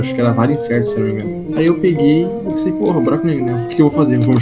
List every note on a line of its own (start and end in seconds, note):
0.00 0.47 C4
0.47 0.71 A#3
0.73 0.95 G#3
0.95 1.20 G3
1.23 1.44 F3
1.44 1.93 D#3
1.95 2.43 A#3
2.45 2.92 D#4
2.92 3.39 E4
3.39 3.88 F4
3.92 4.38 D4